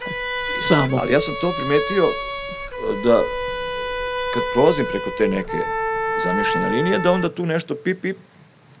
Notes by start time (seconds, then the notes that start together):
0.00 B4
0.88 C#5
2.71 B4
5.47 A4